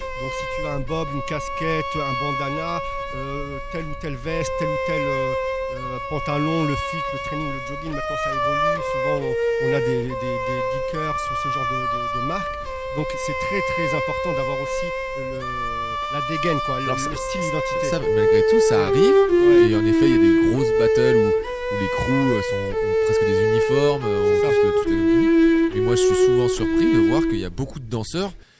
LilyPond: \new Staff \with { instrumentName = "viola" } { \time 4/4 \tempo 4 = 70 c''4 cis''2.~ | cis''4 c''4.~ c''16 cis''4~ cis''16~ | cis''4~ cis''16 dis''8 d''8 c''8 ais'4 c''16~ | c''8. d''2 c''4~ c''16~ |
c''2 d''2 | c''4 a'4 g'8 f'8 e'4 | a'4 b'4. a'4. | gis'4 e'4 fis'4 e'4 | }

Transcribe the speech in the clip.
Donc si tu as un bob, une casquette, un bandana, euh, telle ou telle veste, tel ou tel euh, euh, pantalon, le fut, le training, le jogging. Maintenant ça évolue. Souvent on, on a des, des, des dickers ou ce genre de, de, de marques. Donc c'est très très important d'avoir aussi le, la dégaine, quoi, le, ça- le style d'identité. Ça, malgré tout, ça Ouais. arrive. Ouais. Et en effet, il y a des grosses battles où, où les crews euh, sont, ont presque des uniformes, euh, ont tous, le- toutes les mêmes tenues. Mais moi, je suis souvent surpris de voir qu'il y a beaucoup de danseurs.